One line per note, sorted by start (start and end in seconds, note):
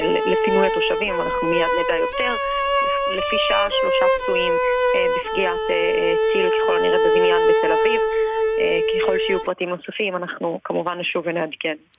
0.00 1.04 A4
1.06 2.11 B4
2.11 3.17 C#5
3.17 3.69 D5
3.69 4.19 C5
4.19 5.23 B4
5.23 9.44 A4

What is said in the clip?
לפינוי התושבים, אנחנו מיד נדע יותר. לפי שעה שלושה פצועים בפגיעת טיל ככל הנראה בבניין בתל אביב. ככל שיהיו פרטים נוספים, אנחנו כמובן נשוב ונעדכן.